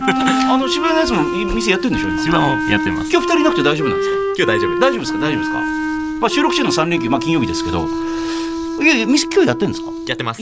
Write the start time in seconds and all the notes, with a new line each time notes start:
0.00 C4
0.62 F4
1.89 D#4
3.12 F4
3.76 G4
4.38 F4
5.00 D#4
6.27 F4
6.88 E4